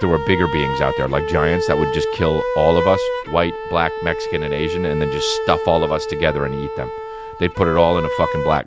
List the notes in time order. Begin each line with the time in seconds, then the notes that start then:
0.00 A#4
1.11 A4
2.17 B4
3.25 A4
7.54 B4